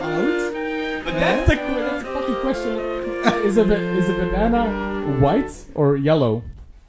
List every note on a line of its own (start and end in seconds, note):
0.00 0.52 D4
0.00 0.51 F4
0.00 1.02 A#4
0.00 0.50 F5
0.51 1.51 D#4
0.51 1.02 D#4
0.51 1.03 G5
1.03 1.50 C4
1.03 1.52 C5
1.03 1.53 G#5
1.50 2.00 B3
1.50 2.03 D4
1.50 2.02 D5
1.50 1.79 G5
1.79 2.03 F5
2.03 2.28 C4
2.03 2.52 G4
2.03 3.28 C5
2.03 2.52 D#5
2.28 2.51 A#3
2.51 3.01 A3
2.51 4.52 F4
2.51 2.77 F5
2.77 3.02 D#5
3.03 3.53 A#3
3.03 3.53 D5
3.28 3.52 A#4
3.52 4.51 F3
3.52 4.77 A4
3.52 4.51 C5
4.51 5.01 G3
4.51 5.53 D4
4.51 5.01 A#4
4.77 5.27 G4
5.03 5.53 D3
5.03 5.53 A4
5.28 5.53 F#4